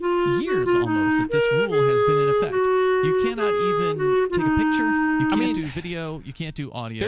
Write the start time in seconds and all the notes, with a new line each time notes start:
0.00 F4
0.44 F#4
0.64 F4
0.84 D#4
1.29 A#4
1.69 G#4
2.48 F#4
3.36 G#4
3.95 F#4
4.29 F4
4.38 D#4